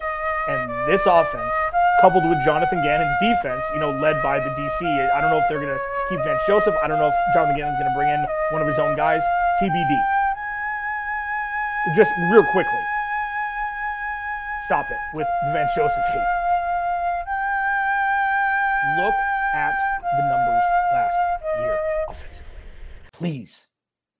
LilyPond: \new Staff \with { instrumentName = "flute" } { \time 4/4 \tempo 4 = 87 dis''4 d''4 dis''8 f''8 fis''4 | f''4 dis''2 f''4 | cis''4 dis''4 f''4 fis''4 | dis''4 f''4 g''4 gis''4~ |
gis''1~ | gis''2 f''2~ | f''4 g''2.~ | g''4 f''2 dis''4 | }